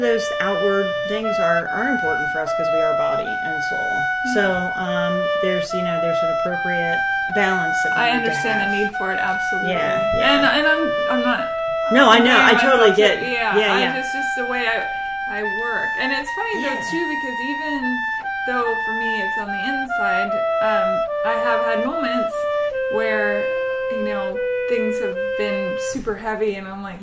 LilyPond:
\new Staff \with { instrumentName = "clarinet" } { \time 4/4 \tempo 4 = 74 d''4. e''8 fis''4 e''4 | fis''2 d''4 e''4 | g''4 fis''4 g''4 fis''4 | e''4 d''4 e''4 fis''4 |
g''2. a''4 | ais''2 a''8 g''8 a''4 | g''8 f''8 e''4 d''4 e''8 d''8 | c''2 b'4 c''4 | }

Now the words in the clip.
those outward things are, are important for us because we are body and soul. Yeah. So, um, there's, you know, there's an appropriate balance that I understand the need for it. Absolutely. Yeah. yeah. And, and I'm, I'm not, no, I know. I totally get. Yeah, yeah, yeah. I, it's just the way I, I work. And it's funny Yeah. though too because even though for me it's on the inside, um, I have had moments where you know things have been super heavy, and I'm like,